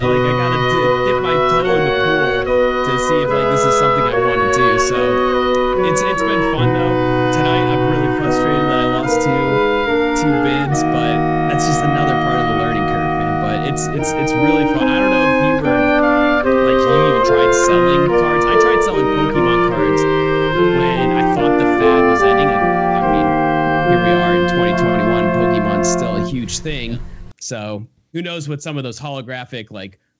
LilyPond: <<
  \new Staff \with { instrumentName = "oboe" } { \time 4/4 \tempo 4 = 73 dis''4. e''8 fis''4 dis''4 | e''4 cis''4 dis''4 cis''4 | b'2 dis''4 f''4~ | f''4 dis''2.~ |
dis''4 g''4 gis''4 g''8 f''8 | dis''4 f''8 dis''8 d''4 dis''8 d''8 | c''2 d''2 | c''1 | }
  \new Staff \with { instrumentName = "flute" } { \time 4/4 b'2 cis''4 b'4~ | b'4 cis''4. b'4 ais'8 | fis'2. b'4 | ais'8 gis'8 fis'2.~ |
fis'4 ais'4 c''4 d''4 | c''2 ais'2~ | ais'4 a'8 g'8 f'4 g'4~ | g'4 f'2. | }
  \new Staff \with { instrumentName = "clarinet" } { \time 4/4 fis'1 | gis'4 fis'2~ fis'8 e'8 | dis'1 | d'4 ais2.~ |
ais4 dis'2 d'4 | g'4 f'2 dis'8 f'8 | g'4 f'8 dis'8 d'8 c'8 ais4~ | ais2 a2 | }
  \new Staff \with { instrumentName = "tuba" } { \time 4/4 b,4 b4 ais4 b4 | gis4 ais4 b4 fis4 | b,2 b4 ais8 gis8 | ais4 dis2.~ |
dis4 dis'8 d'8 c'4 b4 | c'8 ais8 a8 f8 ais8 a8 g8 f8 | dis4 f4 ais8 a8 g8 f8 | dis4 f2. | }
>>